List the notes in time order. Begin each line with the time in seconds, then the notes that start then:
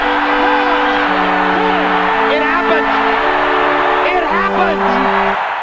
0.00 B3 D4 B4 G5
1.06 F#3 A4 F#5
2.12 A3 C#4 E5
3.17 D3 F#4 D5
4.28 G3 G4 B4
4.79 C#5 E5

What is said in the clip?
nine, ten. It happens. It happens.